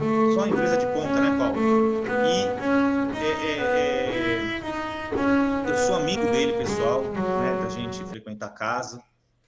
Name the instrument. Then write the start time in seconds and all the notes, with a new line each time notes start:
double bass
0.00 A3
0.54 B3
1.03 C#4
1.55 A3
2.07 B3
2.59 C#4
3.13 D#4
3.57 B3
4.11 E4
4.61 D#4
5.15 C#4
5.64 B3
6.14 A#3
6.67 G#3
7.15 F#3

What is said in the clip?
só empresa de ponta, né, Paulo? E é, é, é, eu sou amigo dele, pessoal, né, da gente frequentar a casa.